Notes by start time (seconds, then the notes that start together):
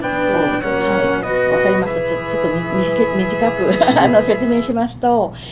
0.00 B3 D4 B4 G5
0.59 A#3 C#4 C#5 F#5
1.19 B3 F#4 B4 D#5
1.82 E3 G#4 E5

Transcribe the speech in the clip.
ということになったんですか？わ、はい、かりました。ちょちょっと短くあの説明しますと